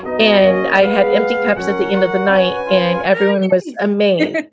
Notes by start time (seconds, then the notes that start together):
0.00 B3 D#4 F#4 D#5
0.43 A#3 C#4
0.78 G#3 B3 G#4 F5
1.55 F#3 C#4 A#4 F#5
1.93 F#4
2.28 C#4 B4 G#5
2.66 F4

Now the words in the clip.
and I had empty cups at the end of the night and everyone was amazed